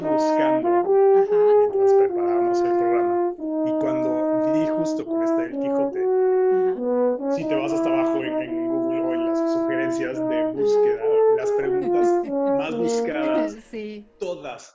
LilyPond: \new Staff \with { instrumentName = "horn" } { \time 4/4 \tempo 4 = 142 dis'4. f'8 g'4 gis'4 | g'4 f'2. | dis'1 | e'4 cis'4 fis'2 |
b4 cis'8 dis'8 e'4. dis'8 | e'1 | dis'4 gis'4 a'4 gis'8 fis'8 | f'4 cis'4 ais4 dis'4 | }